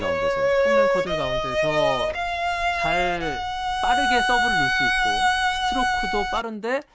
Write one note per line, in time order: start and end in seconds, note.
0.00 1.06 C#5
1.06 2.13 D#5
2.14 3.20 F5
3.20 6.41 F#5